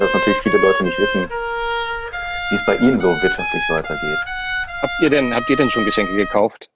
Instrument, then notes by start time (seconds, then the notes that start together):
oboe
0.00 C5
0.44 C#5
0.84 C5
1.29 A#4
2.12 F5
2.99 F#5
3.38 G#5
3.83 F5
4.25 F#5
4.67 F5
5.10 D#5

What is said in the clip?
dass natürlich viele Leute nicht wissen, wie es bei ihnen so wirtschaftlich weitergeht. Habt ihr denn, habt ihr denn schon Geschenke gekauft?